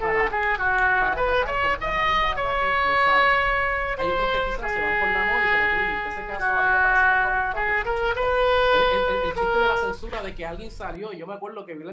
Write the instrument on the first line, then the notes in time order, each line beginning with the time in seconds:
oboe
0.00 A4
0.31 G#4
0.58 F#4
1.16 B4
1.46 C#5
1.80 D#5
2.35 C#5
3.97 C5
4.61 G#4
6.39 F#4
7.54 G#4
7.85 A#4
8.15 B4
9.36 A#4